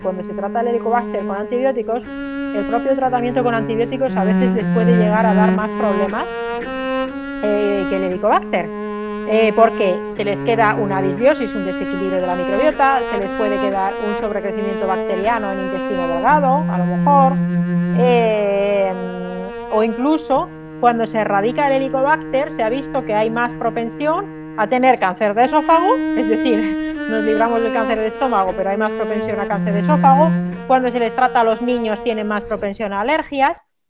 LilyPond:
\new Staff \with { instrumentName = "cello" } { \time 4/4 \tempo 4 = 59 gis2 cis'4 cis4 | fis8 f8 fis8 gis8 ais8 c'8 cis'4 | gis2 cis4 cis'4 | c'8 ais8 c'8 ais8 a4 c'4 |
f2 ais2 | dis1~ | dis4 dis'4. d'8 c'8 ais8 | a4 f4 ais2 | }